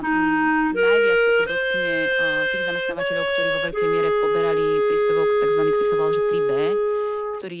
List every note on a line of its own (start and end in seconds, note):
0.02 0.74 D#4
0.74 1.46 A#4
1.46 2.94 C5
2.97 3.71 C#5
3.72 7.42 G#4